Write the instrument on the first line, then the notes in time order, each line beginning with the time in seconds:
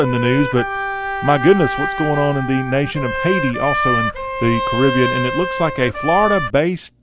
oboe
0.00 B4
0.55 G4
2.95 C5
3.53 D5
4.14 C5
5.93 D5